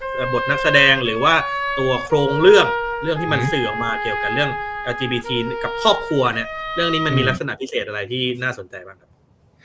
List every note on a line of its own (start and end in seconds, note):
0.00 1.04 C5
1.04 2.09 C#5
2.10 3.14 A#4
3.14 5.23 G#4
5.23 6.29 A#4
6.32 7.37 D#5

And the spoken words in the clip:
บทนักแสดงหรือว่าตัวโครงเรื่องเรื่องที่มันสื่อออกมาเกี่ยวกับเรื่อง LGBT กับครอบครัวเนี่ย เรื่องนี้มันมีลักษณะพิเศษอะไรที่น่าสนใจบ้างครับ